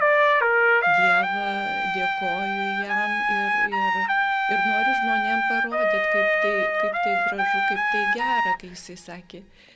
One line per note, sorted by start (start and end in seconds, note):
0.00 0.41 D5
0.41 0.81 A#4
0.81 1.22 F5
1.22 2.86 G5
2.87 3.69 G#5
3.71 4.08 A#5
4.08 5.71 G5
5.71 6.93 D#5
6.93 7.33 F5
7.37 7.75 G5
7.75 8.16 G#5
8.18 8.59 A#5